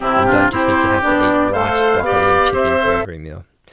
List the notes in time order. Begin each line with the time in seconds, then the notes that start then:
0.00 C3 C4 E4 G4
0.25 D4 F4
0.50 C4 E4 G4 C5
1.01 B3 D4 D5
1.52 A3 A4 C5 F5
2.00 B3 G4 D5
2.52 C4 C5 E5
2.81 A4